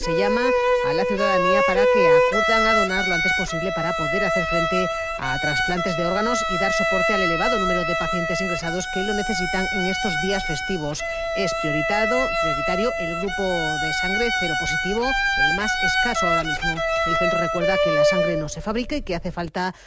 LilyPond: \new Staff \with { instrumentName = "violin" } { \time 4/4 \tempo 4 = 104 b'2 cis''4 b'4 | e''4 fis''4 e''2~ | e''4 fis''4 e''2~ | e''2. fis''4~ |
fis''2. e''4~ | e''2. fis''4~ | fis''2 g''4 fis''4 | e''8 fis''16 g''16 e''4. d''4. | }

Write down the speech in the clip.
Se llama a la ciudadanía para que acudan a donar lo antes posible para poder hacer frente a trasplantes de órganos y dar soporte al elevado número de pacientes ingresados que lo necesitan en estos días festivos. Es prioritario el grupo de sangre cero positivo, el más escaso ahora mismo. El centro recuerda que la sangre no se fabrica y que hace falta